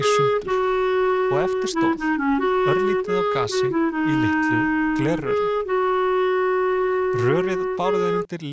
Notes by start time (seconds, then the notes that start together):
0.00 G#4
0.45 F#4
1.73 E4
1.97 D#4
2.17 C#4
2.38 F#4
3.04 G#4
3.48 F#4
3.70 E4
3.91 D#4
5.22 G#4
5.65 F#4
7.80 G#4